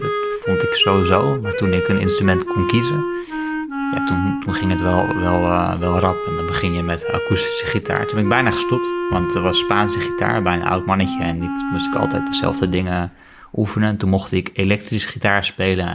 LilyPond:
\new Staff \with { instrumentName = "clarinet" } { \time 4/4 \tempo 4 = 148 gis'4 ais'4 gis'4. ais'16 b'16 | ais'4 gis'8 fis'8 f'2 | dis'4 cis'2 dis'4~ | dis'2~ dis'16 gis'4.~ gis'16~ |
gis'4~ gis'16 ais'2 gis'8.~ | gis'16 f'2.~ f'8.~ | f'2. c'4 | cis'1 | }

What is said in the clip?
Dat vond ik sowieso. Maar toen ik een instrument kon kiezen, ja, toen, toen ging het wel, wel, eh, wel rap. En dan begin je met akoestische gitaar. Toen ben ik bijna gestopt, want er was Spaanse gitaar bij een oud mannetje. En niet moest ik altijd dezelfde dingen oefenen. En toen mocht ik elektrische gitaar spelen.